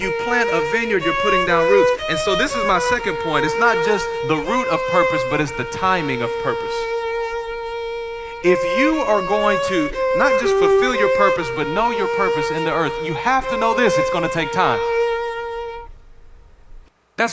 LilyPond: \new Staff \with { instrumentName = "violin" } { \time 4/4 \tempo 4 = 121 ais'2 cis''4 b'4 | dis''4 cis''8 b'8 ais'2~ | ais'4 c''2 ais'4~ | ais'1~ |
ais'4 c''4 cis''2 | c''4 g'4 c''4 ais'4~ | ais'2. c''4~ | c''4 ais'2. | }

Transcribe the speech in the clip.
you plant a vineyard, you're putting down roots. And so this is my second point. It's not just the root of purpose, but it's the timing of purpose. If you are going to not just fulfill your purpose, but know your purpose in the earth, you have to know this it's going to take time. That's